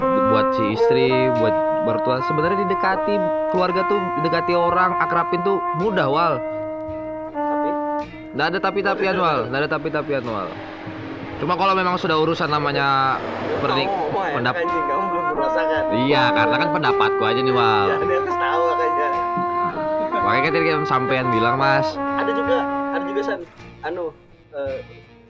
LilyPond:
\new Staff \with { instrumentName = "trombone" } { \time 4/4 \tempo 4 = 82 c'4 ais8 dis'4. f'4 | dis'4 f'2. | dis'2 d'4 dis'4~ | dis'1~ |
dis'1 | f'4 dis'4 d'4 g'4~ | g'4 f'2 dis'8 f'8 | g'4 f'8 dis'8 cis'2 | }